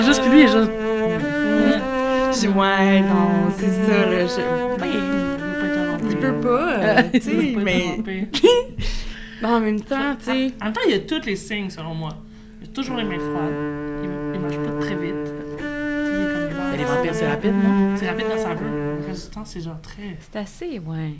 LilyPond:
\new Staff \with { instrumentName = "cello" } { \time 4/4 \tempo 4 = 100 c'4 a4 d'4 c'4 | g2 a4 b4 | cis'4 d'4 d4 a4~ | a1~ |
a1~ | a4. d2~ d8~ | d2 d'4. cis'8 | b8 a8 g4 a4 d4 | }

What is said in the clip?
Juste, puis lui, il est juste. Mm. Je- Ouais, non, c'est ça, là. Je... Ben, Il veut pas être un vampire. il veut pas, euh, tu sais. Mais en même temps, tu sais... En même temps, il y a tous les signes, selon moi. Il a toujours les mains froides. Il, il marche pas très vite. Il est comme lent. Mais les vampires, c'est rapide, non? C'est rapide quand ça veut. Mais le reste du temps, c'est genre très C'est assez, ouais.